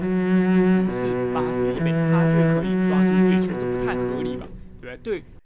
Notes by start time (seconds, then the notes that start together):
0.00 F#3
0.87 B2
1.78 E3
2.62 F#3
3.52 B2